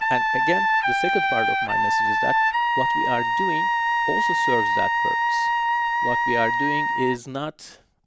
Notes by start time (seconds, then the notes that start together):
0.00 A5
0.83 G5
1.68 A5
2.52 A#5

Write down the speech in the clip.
And again, the second part of my message is that what we are doing also serves that purpose. What we are doing is not